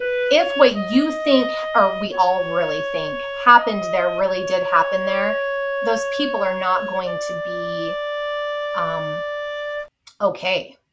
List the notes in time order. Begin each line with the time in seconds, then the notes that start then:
0.00 B4
0.36 C#5
0.73 D#5
2.10 C#5
3.54 D#5
4.24 C#5
7.04 D5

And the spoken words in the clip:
if what you think or we all really think happened there really did happen there, those people are not going to be um okay.